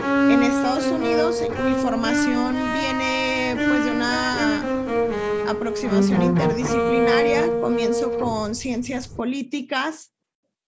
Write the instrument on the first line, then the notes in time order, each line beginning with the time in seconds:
double bass
0.00 C#4
0.76 C4
0.99 A#3
1.55 C4
2.03 D4
2.52 D#4
3.56 D4
4.08 D#4
4.36 D4
4.61 C4
4.86 A#3
5.10 G#3
5.88 G3
6.14 F3
6.37 D#3
6.66 A#3